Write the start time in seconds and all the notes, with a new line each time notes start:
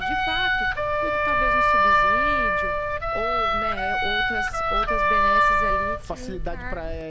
0.00 F#5
0.75 D5
3.00 E5
3.75 F#5
4.52 E5
4.86 D5